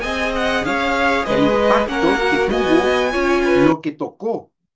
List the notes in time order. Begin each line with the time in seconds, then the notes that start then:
0.00 C4 G#4 D#5 G#5
0.35 F#5
0.64 C#4 C#5 F5
1.25 G#3 B4 D#5
1.86 A#3 C#4 A#4 F#5
2.17 F#4
2.49 B3 D#5 G#5
3.11 C#4 F4 C#5
3.44 B4